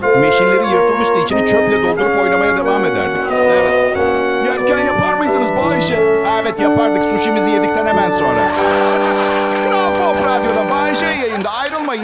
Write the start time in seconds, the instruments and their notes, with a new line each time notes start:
0.00 tuba A3, trombone F4, horn C5, trumpet F5
0.62 tuba A#3, horn A#4, trumpet C#5
1.28 tuba C4, trombone D#4, horn G#4, trumpet D#5
1.96 tuba C#4, trombone C#4, trumpet F5
2.61 tuba A#3, horn F#4, trumpet F#5
3.28 tuba B3, trombone B3, trumpet D#5
3.92 tuba A#3, trombone C#4, trumpet F#5
4.56 tuba B3, trombone B3, trumpet D5
4.76 trombone D4
4.94 tuba F#3
5.25 tuba G3, horn B4, trumpet E5
5.61 tuba E3
5.89 tuba A3, trombone C#4, horn A4
6.56 trombone D4, tuba D4, trumpet F#5
7.87 tuba F#3, trumpet A5
8.55 tuba G3, horn B4, trumpet G5